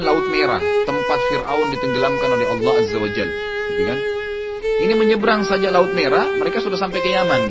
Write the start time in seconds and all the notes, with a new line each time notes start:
0.02 F#4
0.59 G#4
0.85 B4
1.46 A#4
1.74 B4
2.59 A4
2.87 G#4
4.62 A4
5.20 G4
6.91 C5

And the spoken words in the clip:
Laut Merah, tempat Firaun ditenggelamkan oleh Allah Azza wa Jal, gitu kan? Ini menyeberang saja Laut Merah, mereka sudah sampai ke Yaman